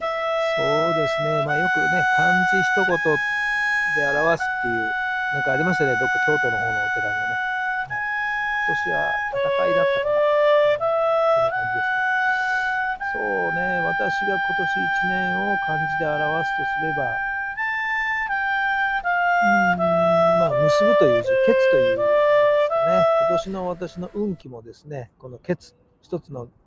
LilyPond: \new Staff \with { instrumentName = "clarinet" } { \time 4/4 \tempo 4 = 82 e''2 fis''2 | gis''2 fis''2~ | fis''2~ fis''8. gis''4~ gis''16~ | gis''8. cis''4 d''4 e''4 fis''16~ |
fis''4.~ fis''16 g''2~ g''16~ | g''1 | a''4 g''4 f''4 e''4 | d''4 c''4 d''4 e''4 | }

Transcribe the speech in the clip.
そうですね、まあよくね、漢字一言で表すっていう、なんかありましたね、どっか京都の方のお寺のね。はい、今年は戦いだったかな。そんな感じですけど。そうね、私が今年1年を漢字で表すとすれば、うーん、まあ、結ぶという字、結という字ですかね。今年の私の運気もですね、この結、一つの